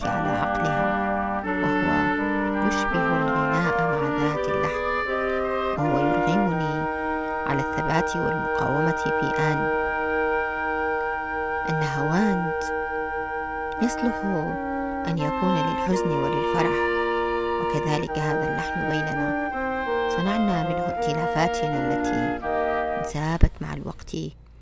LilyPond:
<<
  \new Staff \with { instrumentName = "flute" } { \time 4/4 \tempo 4 = 83 g'2 a'4 ais'4 | c''4 d''2 dis''4 | f''4 g''2.~ | g''1~ |
g''1~ | g''4 a''4 ais''2~ | ais''4 g''2. | f''2. dis''4 | }
  \new Staff \with { instrumentName = "oboe" } { \time 4/4 d'2 a'4. g'8~ | g'8 f'4 ais'8 d''4. c''8 | ais'1~ | ais'1~ |
ais'1~ | ais'4 c''4 d''2~ | d''4 ais'2 c''4~ | c''4 ais'4. gis'8 g'4 | }
  \new Staff \with { instrumentName = "clarinet" } { \time 4/4 ais2 d'2 | c'4 ais8 d'8 g'8 gis'8 g'4 | f'4 dis'2.~ | dis'1~ |
dis'1~ | dis'2 f'2~ | f'4 dis'2.~ | dis'2 d'4 ais4 | }
  \new Staff \with { instrumentName = "bassoon" } { \time 4/4 g,4 g4 fis4 g4 | a4 ais4 b4 c'4 | d'4 dis'2 dis4~ | dis1~ |
dis2. dis'4 | cis'4 c'4 ais2~ | ais4 dis4 dis'8 d'8 c'8 ais8 | gis8 f8 ais4 ais,4 dis4 | }
>>